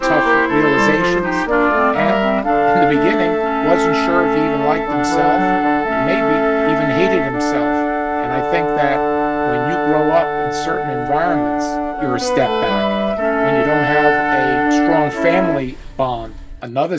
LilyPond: <<
  \new Staff \with { instrumentName = "flute" } { \time 4/4 \tempo 4 = 123 c''2. d''4 | e''4 f''4 e''2~ | e''2 fis''2 | e''2. fis''4~ |
fis''1~ | fis''1~ | fis''2 e''2 | fis''2. e''4 | }
  \new Staff \with { instrumentName = "oboe" } { \time 4/4 g'4 a'4. g'8 f'4 | ais'4 a'2.~ | a'1~ | a'1~ |
a'1~ | a'1~ | a'4 b'2 a'4~ | a'1 | }
  \new Staff \with { instrumentName = "clarinet" } { \time 4/4 e'2 f'8 dis'8 d'8 c'8 | ais8 c'8 d'2 cis'4~ | cis'2 d'2 | cis'2. d'4~ |
d'1~ | d'1~ | d'2. cis'4 | d'2. e'4 | }
  \new Staff \with { instrumentName = "bassoon" } { \time 4/4 c'8 ais8 a8 g8 f4 ais8 a8 | g4 d4 a2~ | a2 d8 e8 fis8 d8 | a2. d'4~ |
d'4 d2.~ | d2. d'4~ | d'8 cis'8 b8 a8 g4 a4 | d2 d'4 cis'4 | }
>>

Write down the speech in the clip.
tough realizations, and in the beginning, wasn't sure if he even liked himself and maybe even hated himself. And I think that when you grow up in certain environments, you're a step back. When you don't have a strong family bond, another